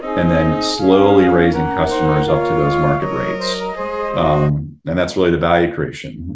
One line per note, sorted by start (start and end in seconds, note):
0.00 0.75 C4
0.00 0.78 D#4
0.00 1.48 G#4
0.00 0.75 D#5
0.78 1.88 C#4
0.78 1.51 C#4
0.78 1.53 F5
1.48 2.61 A#3
1.48 1.86 A#4
1.48 2.27 F#5
1.88 2.25 D#4
1.88 2.26 C5
2.25 3.00 F4
2.25 3.37 C#5
2.25 3.01 F5
2.61 2.98 G#3
3.00 3.75 F#3
3.00 3.74 A#4
3.00 4.50 D#5
3.37 3.56 C5
3.58 3.75 A#4
3.74 4.50 G#3
3.74 4.12 G#4
3.74 4.50 C5
4.16 4.50 F#4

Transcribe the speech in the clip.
and then slowly raising customers up to those market rates. Um, and that's really the value creation.